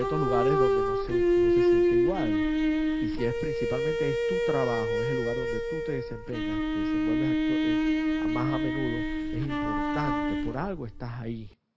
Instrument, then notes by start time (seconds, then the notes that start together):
viola
0.00 G4
1.10 F4
2.13 D#4
3.17 A#4
6.32 D#4
9.48 D4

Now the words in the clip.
otros lugares donde no se, no se siente igual. Y si es principalmente es tu trabajo, es el lugar donde tú te desempeñas, te desenvuelves eh, más a menudo, es importante, por algo estás ahí,